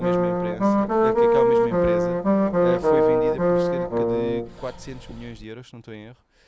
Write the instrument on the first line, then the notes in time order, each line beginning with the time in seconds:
bassoon
0.00 F3
0.59 G3
0.87 A3
1.14 A#3
1.70 F3
2.23 G3
2.51 F3
2.81 D#3
3.37 F3
3.89 A#2